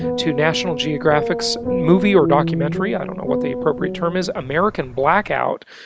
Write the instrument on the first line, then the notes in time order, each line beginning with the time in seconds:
tuba
0.00 B3
1.10 A#3
1.64 B3
2.19 E3
2.72 F#3
3.25 B3
3.79 F#3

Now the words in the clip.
to National Geographic's movie or documentary, I don't know what the appropriate term is, American Blackout,